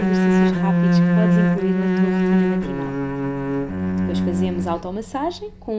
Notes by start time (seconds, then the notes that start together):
0.00 F#3
0.54 F3
1.57 F#3
2.64 C#3
3.68 F#2